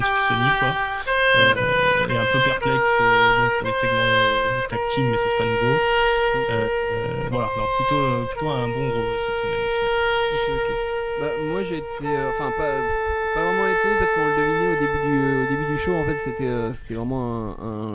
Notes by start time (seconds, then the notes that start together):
0.00 G4
1.06 C5
1.55 B4
2.08 C5
2.61 A#4
3.64 C5
4.70 A#4
7.31 C5
8.35 A#4
12.03 A4